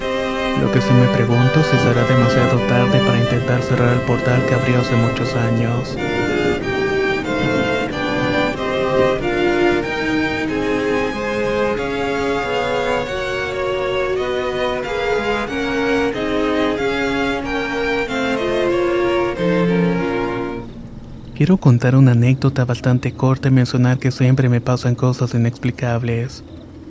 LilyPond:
<<
  \new Staff \with { instrumentName = "violin" } { \time 4/4 \tempo 4 = 93 dis''4 d''4 g''4 e''4 | d''4 e''2.~ | e''4~ e''16 f''4 g''4 f''8.~ | f''16 g''4 dis''4 f''4 g''8.~ |
g''16 gis''2 f''4.~ f''16~ | f''16 fis''8. cis''4 dis''4 f''4 | fis''4 dis''4 f''4 g''4 | f''8 dis''8 cis''4 c''8 ais'4. | }
  \new Staff \with { instrumentName = "violin" } { \time 4/4 c''4 b'4 d''4 c''4 | b'8 d''8. c''2~ c''8.~ | c''4~ c''16 ais'8 gis'8 g'4 c''8.~ | c''16 d''4 c''4 ais'4.~ ais'16~ |
ais'16 gis'4 c''4 cis''4.~ cis''16~ | cis''2 b'2 | ais'4 gis'2 ais'4 | c''4. ais'8 a'4 f'4 | }
  \new Staff \with { instrumentName = "viola" } { \time 4/4 g'1~ | g'1~ | g'4~ g'16 f'4 dis'4.~ dis'16~ | dis'16 d'4 g'4 f'4 dis'8.~ |
dis'4~ dis'16 gis'2~ gis'8.~ | gis'16 fis'2~ fis'8. gis'4 | cis'4 dis'4 cis'2 | c'8 f'4. dis'8 cis'4. | }
  \new Staff \with { instrumentName = "cello" } { \time 4/4 c'4 g4 b4 c'4 | g4 c'2.~ | c'4~ c'16 d'4 dis'4 a8.~ | a16 b4 c'4 d'4 dis'8.~ |
dis'16 c'4 gis4 cis'4 b8.~ | b16 ais4.~ ais16 b4 ais8 gis8 | ais4 c'4 cis'4 ais4 | a4 ais4 f4 ais,4 | }
>>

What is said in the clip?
Lo que sí me pregunto si será demasiado tarde para intentar cerrar el portal que abrió hace muchos años. Quiero contar una anécdota bastante corta y mencionar que siempre me pasan cosas inexplicables.